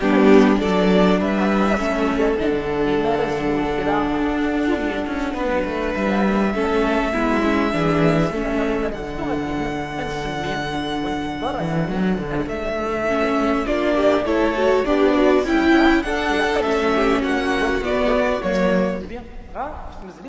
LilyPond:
<<
  \new Staff \with { instrumentName = "violin" } { \time 4/4 \tempo 4 = 101 g'4 d''4 e''2 | fis''1~ | fis''2 e''2~ | e''2. fis''4~ |
fis''1~ | fis''4 e''2 d''4 | cis''4 d''4 g''4 fis''4 | e''4 fis''4 d''4 cis''4 | }
  \new Staff \with { instrumentName = "violin" } { \time 4/4 d'4 a'4 b'4 a'4~ | a'1~ | a'4 b'2 a'4 | e'4 gis'4 a'2~ |
a'1~ | a'2. f'8 g'8 | a'4 d'4 e'4 a'4~ | a'8 g'8 fis'2. | }
  \new Staff \with { instrumentName = "viola" } { \time 4/4 b4 d'2 cis'4 | d'1~ | d'2. cis'4 | b8 cis'8 d'4 cis'4 d'4~ |
d'1~ | d'2 cis'4 d'4 | e'8 fis'8 g'8 fis'8 e'4 d'4 | cis'2 b4 ais4 | }
  \new Staff \with { instrumentName = "cello" } { \time 4/4 g4 fis4 g4 a4 | d2. d'4~ | d'8 cis'8 b8 a8 g4 a4 | gis4 e4 a4 d4~ |
d2.~ d8 e8 | fis8 d8 a2 ais4 | a4 b4 cis'4 d'4 | a4 ais4 b4 fis4 | }
>>